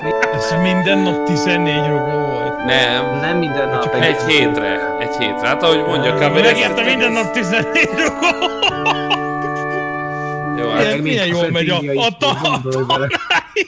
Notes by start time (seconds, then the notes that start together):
0.00 A3 E4 C#5 A5
0.83 D4 A4 F#5
1.74 C#4
2.58 B3 B4 G5
3.46 C#4 E4 A4
4.34 D4 F#5
4.78 C#4
5.19 B3 B4
5.66 A3
6.08 G3 E5
6.94 A3 A4
7.83 C#4
8.68 D3 F#4 D5
10.43 D4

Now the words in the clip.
Mi? Ez minden nap 14 rogó volt. Nem, Nem minden nap csak egy hétre. Egy hétre. Hát ahogy mondja Ja, a Megérte minden nap 14 rogó. Jó, Milyen- hát milyen jól megy a- Fedília is, a ta- gondolj bele.